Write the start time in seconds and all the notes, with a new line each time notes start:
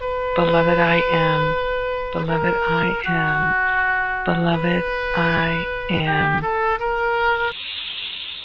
0.00 B4
2.28 A#4
3.03 F#4
4.52 B4
6.05 G4
6.41 A4
6.79 A#4